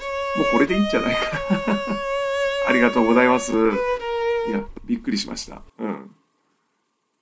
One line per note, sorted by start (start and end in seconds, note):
0.00 0.67 C#5
0.69 1.33 D#5
1.33 3.67 C#5
3.70 3.99 B4
3.99 4.66 A#4